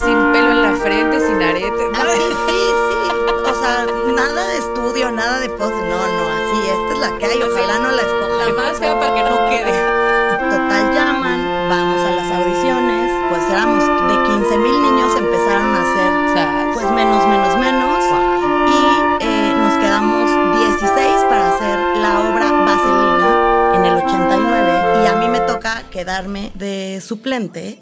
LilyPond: <<
  \new Staff \with { instrumentName = "flute" } { \time 4/4 \tempo 4 = 75 ais'4. c''8 d''2~ | d''2. c''4~ | c''4 d''2 f''4 | g''2 a''2~ |
a''2 b''16 c'''8. ais''4~ | ais''4 g''4 a''4 ais''4 | a''2 g''4 a''4~ | a''4 g''4. f''4. | }
  \new Staff \with { instrumentName = "oboe" } { \time 4/4 f'4 g'8 a'8 ais'2~ | ais'2. c''4~ | c''4 ais'2 c''4 | d''4 c''2.~ |
c''4 d''4 dis''4 d''4~ | d''4 c''2 d''4 | e''4 d''4. c''4. | d''2 c''2 | }
  \new Staff \with { instrumentName = "clarinet" } { \time 4/4 d'4 dis'4 f'2~ | f'1~ | f'1~ | f'4 e'4 f'2~ |
f'1~ | f'4 g'4 f'2 | e'4 f'4 g'4 f'4~ | f'2 e'4 a'4 | }
  \new Staff \with { instrumentName = "bassoon" } { \time 4/4 ais4 dis4 ais2~ | ais2. a4~ | a4 ais2 a4 | ais4 c'4 f2 |
f'8 e'8 d'8 c'8 ais8 a8 ais8 c'8 | d'4 e'4 f'4 d'4 | cis'4 d'4 e'4 f'8 e'8 | d'8 c'8 ais4 c'4 f4 | }
>>